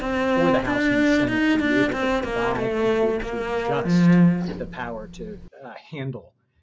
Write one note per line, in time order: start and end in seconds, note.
0.00 0.64 C4
0.65 1.28 D4
1.28 1.59 D#4
1.59 1.91 D4
1.92 2.23 C4
2.23 2.55 A#3
2.56 3.20 A3
3.22 3.84 A#3
3.84 4.48 F3